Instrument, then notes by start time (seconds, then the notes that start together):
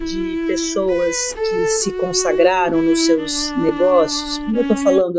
viola
0.00 E4
0.88 B4
1.36 A4
1.81 F#4
2.74 E4
3.17 D4
4.54 C#4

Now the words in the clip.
de pessoas que se consagraram nos seus negócios, eu estou falando